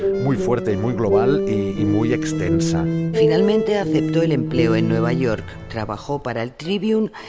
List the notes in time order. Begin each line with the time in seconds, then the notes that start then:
0.00 G3
0.36 F#3
1.07 G3
1.75 D#3
2.44 E3
3.13 A3
3.80 D#3
4.53 E3